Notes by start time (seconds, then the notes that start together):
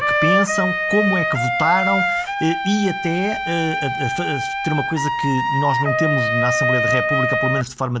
0.00 D5
0.46 D#5
1.35 F5
2.26 G5
4.95 A#5
5.85 D#5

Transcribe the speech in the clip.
que pensam, como é que votaram e até ter uma coisa que nós não temos na Assembleia da República, pelo menos de forma